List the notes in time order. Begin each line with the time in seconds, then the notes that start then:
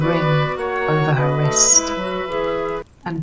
0.00 B3 F#4 B4 D5
0.56 A#3 C#5 F#5
1.15 B3 B4 D#5
1.41 A3
1.68 G#3 E4 E5
1.96 F#3 F#4
2.27 E3 G#4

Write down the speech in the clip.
ring over her wrist and